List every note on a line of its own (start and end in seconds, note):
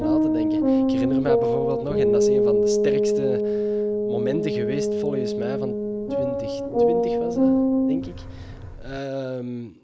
0.00 0.61 D#4
0.61 1.23 C4
1.25 1.88 A#3
1.89 6.08 G#3
6.08 6.70 C#4
6.73 7.35 A#3
7.35 7.97 C4